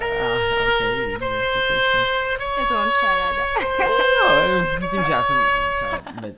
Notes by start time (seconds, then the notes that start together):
0.00 A#4
1.20 C5
2.39 C#5
3.60 C5
4.81 C#5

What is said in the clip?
ah, ok, jako to už jsem... Já to mám třeba ráda. jo, tím, že já jsem třeba